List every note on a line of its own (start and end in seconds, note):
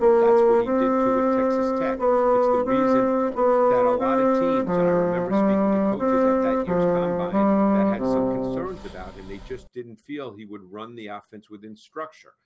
0.00 0.64 A#3
0.64 1.98 C4
1.98 2.64 B3
2.64 3.31 C4
3.35 3.98 B3
3.98 4.65 C4
4.65 5.29 F3
5.29 5.95 G3
5.98 6.65 C4
6.66 7.31 F3
7.31 7.97 G3
7.97 8.63 C3